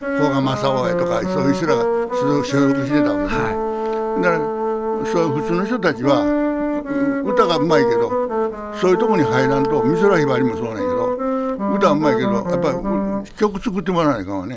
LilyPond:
\new Staff \with { instrumentName = "bassoon" } { \time 4/4 \tempo 4 = 145 cis'4 gis4 f4 fis4 | ais4 b4 cis'4 d'4 | a1~ | a2~ a8 d'4.~ |
d'8 cis'4 b4 ais4 b8 | a8 gis4 a2~ a8~ | a2 b4 c'4 | g4 a8 g8 f4 g4 | }